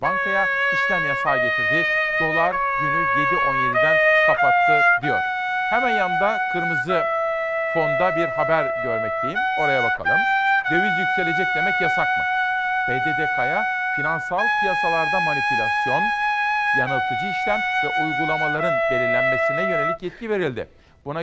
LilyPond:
\new Staff \with { instrumentName = "trumpet" } { \time 4/4 \tempo 4 = 96 cis''2 dis''2 | cis''2 dis''4 f''4 | fis''2. e''4~ | e''2. fis''4 |
g''4 fis''2.~ | fis''2. gis''4~ | gis''2. fis''4~ | fis''4.~ fis''16 e''2~ e''16 | }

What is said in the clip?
bankaya işlem yasağı getirdi. Dolar günü 7.17'den kapattı diyor. Hemen yanında kırmızı fonda bir haber görmekteyim. Oraya bakalım. Döviz yükselecek demek yasak mı? BDDK'ya finansal piyasalarda manipülasyon, yanıltıcı işlem ve uygulamaların belirlenmesine yönelik yetki verildi. Buna